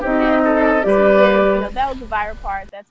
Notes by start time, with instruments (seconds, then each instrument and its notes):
0.00 bassoon C4, clarinet D#4, oboe G4, flute D#5
0.44 oboe A4
0.81 bassoon G3, clarinet G4, oboe B4, flute D5